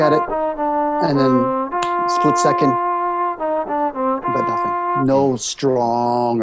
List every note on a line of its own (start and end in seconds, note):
0.00 0.28 F4
0.29 0.56 D#4
0.56 1.12 D4
1.14 1.71 C4
1.71 3.38 F4
3.38 3.66 D#4
3.68 3.93 D4
3.93 4.21 C4
4.23 5.07 F4